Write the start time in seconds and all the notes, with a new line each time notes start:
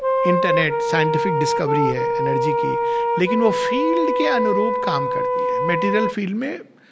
0.00 C5
0.66 A#4
1.62 A4
1.93 A#4
3.24 B4